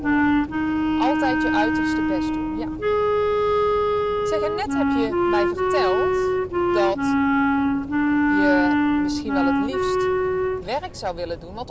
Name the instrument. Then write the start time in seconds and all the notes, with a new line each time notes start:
clarinet
0.00 D4
0.48 D#4
2.78 G#4
4.63 C#4
5.08 F4
5.54 F#4
6.50 F4
6.93 C#4
7.88 D4
9.24 C#4
9.69 F#4